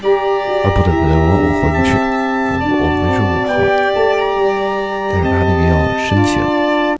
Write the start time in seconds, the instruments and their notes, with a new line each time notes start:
0.00 saxophone G4, tuba G4, violin D5, trumpet A#5
0.47 tuba F#4
0.88 tuba E4, violin E5
1.30 tuba D4
1.73 tuba C4, trumpet A5
2.59 tuba D4, saxophone F#4, violin D5
3.06 tuba C4
3.47 tuba B3, saxophone G4, trumpet G5
3.94 tuba A3, trumpet A5
4.17 trumpet A#5
4.36 tuba G3
5.22 tuba C4, violin D#5, trumpet A5
6.09 tuba D4, saxophone F4, violin D5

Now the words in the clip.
啊，不对不对，我我回不去。我们我们是五号，但是他那个要申请